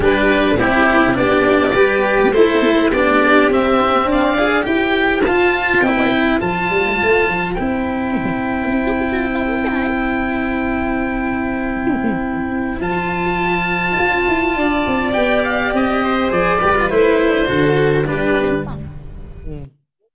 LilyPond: <<
  \new Staff \with { instrumentName = "oboe" } { \time 4/4 \tempo 4 = 103 b'4 g'4 d''2 | c''4 d''4 e''4 f''4 | g''4 a''4 g''4 a''4~ | a''4 g''2.~ |
g''1~ | g''2 a''2~ | a''2 g''8 f''8 dis''4 | d''4 c''2 b'4 | }
  \new Staff \with { instrumentName = "violin" } { \time 4/4 g'4 e'4 g'4 b'4 | a'4 g'2 d''4 | c''1~ | c''1~ |
c''1~ | c''1~ | c''4 d''2~ d''8 c''8~ | c''8 b'4. a'4 g'4 | }
  \new Staff \with { instrumentName = "cello" } { \time 4/4 d'4 e'4 d'4 g'4 | e'4 d'4 c'4. gis'8 | g'4 f'4 e'4 f'4~ | f'4 e'2.~ |
e'1~ | e'2 f'2~ | f'2 g'2 | gis'8 g'16 f'16 e'4 fis'4 d'4 | }
  \new Staff \with { instrumentName = "tuba" } { \time 4/4 g4 c'4 b4 g4 | a4 b4 c'4 d'4 | e'4 f'4 c'4 f8 g8 | a8 f8 c'2.~ |
c'1~ | c'2 f2 | f'8 e'8 d'8 c'8 b4 c'4 | f8 g8 a4 d4 g4 | }
>>